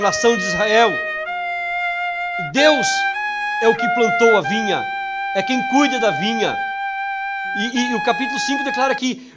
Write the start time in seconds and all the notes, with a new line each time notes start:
0.00 D#5
1.25 F5
2.55 G5
3.13 G#5
3.78 F5
4.43 G5
7.74 G#5